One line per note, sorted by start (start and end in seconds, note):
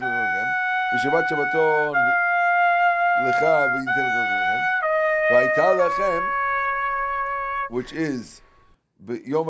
0.00 1.92 F#5
1.92 3.85 F5
3.85 4.82 F#5
4.82 5.78 D#5
5.78 7.72 C#5